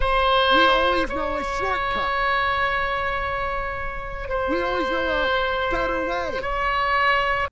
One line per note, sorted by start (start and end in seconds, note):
0.00 1.07 C5
1.08 4.29 C#5
4.29 6.41 C5
6.41 7.48 C#5